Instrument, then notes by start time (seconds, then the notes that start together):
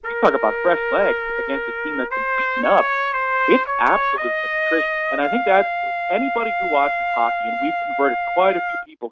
trumpet
0.03 A#4
2.10 C5
2.63 C#5
3.13 C5
3.66 C#5
4.17 D#5
5.22 F5